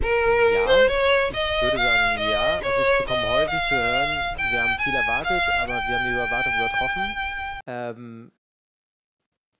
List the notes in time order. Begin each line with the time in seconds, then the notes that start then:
0.02 A#4
0.66 C5
0.87 C#5
1.33 D#5
1.76 F5
2.17 D#5
2.62 C#5
3.07 D#5
3.47 F5
4.38 G5
4.78 G#5
5.24 F5
5.67 G5